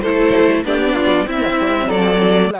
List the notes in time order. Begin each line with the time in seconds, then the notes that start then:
0.00 A3 E4 A4 C5
0.64 B3 D4 G4 D5
0.94 F4
1.25 C4 E4 E5
1.88 F#3 A4 D5